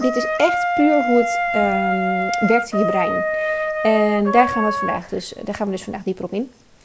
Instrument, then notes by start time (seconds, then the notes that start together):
trumpet
0.00 D#5
0.38 F5
2.72 D#5
4.24 C#5